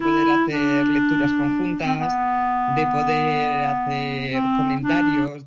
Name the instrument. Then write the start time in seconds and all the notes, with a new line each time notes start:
clarinet
0.00 E4
0.49 D4
1.84 C4
1.98 B3
4.30 C4
4.80 D4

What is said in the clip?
poder hacer lecturas conjuntas, de poder hacer comentarios,